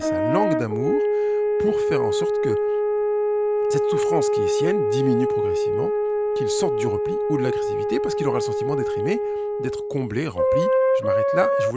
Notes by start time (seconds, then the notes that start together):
0.00 D#4
0.68 G#4
10.36 C5
11.02 C#5